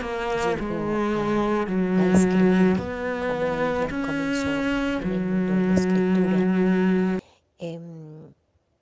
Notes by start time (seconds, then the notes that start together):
0.00 A#3
0.59 G#3
1.67 F#3
2.78 B3
3.89 C#4
5.02 F#3